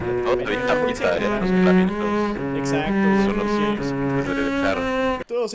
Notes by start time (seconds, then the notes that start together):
0.00 B2
0.49 B3
0.97 A#3
1.18 G#3
1.40 F#3
1.88 G#3
2.37 C#3
2.85 G3
3.30 G#3
3.78 C#3
4.25 C#4
4.72 C4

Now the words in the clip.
Latinoamérica. Todavía La policía ahorita, ¿eh? general, Los güey. carabineros Exacto, güey. son los Porque los antes de dejar todos